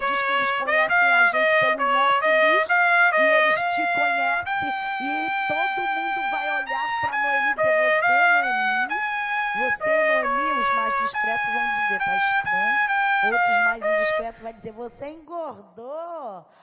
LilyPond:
\new Staff \with { instrumentName = "trumpet" } { \time 4/4 \tempo 4 = 135 cis''4. dis''8 f''4 dis''4 | cis''4 dis''4 f''4 dis''4 | f''2 g''2~ | g''2. ais''4 |
gis''4 dis''4 f''4 fis''4 | gis''2 dis''4 cis''4~ | cis''4 gis''2 g''4 | gis''4 g''4 f''4 dis''4 | }